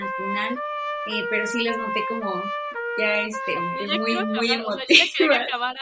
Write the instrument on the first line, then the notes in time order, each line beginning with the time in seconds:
trumpet
0.00 C5
0.55 D5
1.11 A#4
1.67 C5
2.21 D5
2.74 A#4
3.32 C5
3.87 D5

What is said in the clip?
al final eh, pero sí las noté como ya este, pues muy, muy emotivas.